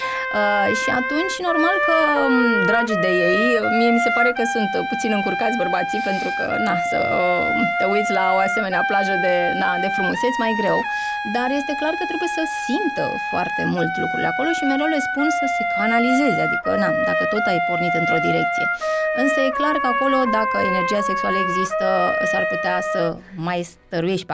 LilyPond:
\new Staff \with { instrumentName = "trumpet" } { \time 4/4 \tempo 4 = 83 c''2 d''4 ais'4 | dis''4 f''4 g''2~ | g''4 f''2. | g''2 ais''4 gis''4~ |
gis''2. fis''4~ | fis''4 f''2 dis''4 | f''2 dis''4 cis''4 | c''4 cis''4 dis''2 | }